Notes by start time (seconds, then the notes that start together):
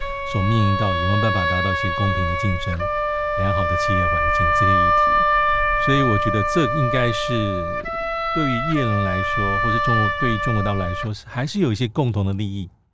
0.00 C#5
2.78 D5
7.84 E5
8.74 D5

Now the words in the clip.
所面临到有没有办法达到一些公平的竞争、良好的企业环境这些议题。所以我觉得这应该是。对于叶伦来说，或是中国对于中国大陆来说，是还是有一些共同的利益